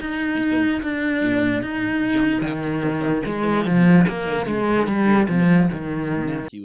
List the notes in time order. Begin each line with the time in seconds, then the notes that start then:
0.00 D#4
0.82 D4
1.62 D#4
2.41 D#3
3.25 G#3
3.65 F3
4.08 A#3
4.46 G#3
4.86 G3
5.28 F3
5.71 D#3